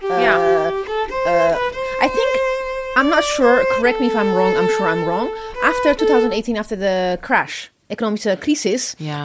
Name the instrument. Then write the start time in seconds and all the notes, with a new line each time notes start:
violin
0.00 G4
0.87 A4
1.09 C5
1.52 B4
1.72 C5
2.99 D5
3.41 C5
3.83 A4
5.54 B4
5.97 A4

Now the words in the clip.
eh, Ja. eh, I think. I'm not sure. Correct me if I'm wrong. I'm sure I'm wrong. After 2018, after the crash, economische crisis, Ja.